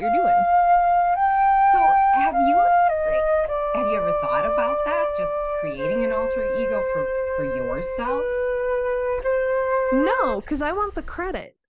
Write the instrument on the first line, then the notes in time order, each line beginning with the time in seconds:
flute
0.00 F5
1.15 G5
2.32 F5
2.88 D#5
3.47 D5
5.76 C5
8.06 B4
9.23 C5